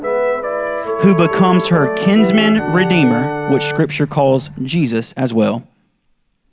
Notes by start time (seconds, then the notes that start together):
0.00 G#3 B3 B4 E5
0.42 E4 D5
0.84 A3 A4 C#5
1.29 G3
1.71 F#3 A3 D5
2.13 E3 B3 G4 E5
2.34 C#4
2.56 D3 D4 F#4 F#5
2.76 G4
2.99 A4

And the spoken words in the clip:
who becomes her kinsman redeemer, which scripture calls Jesus as well.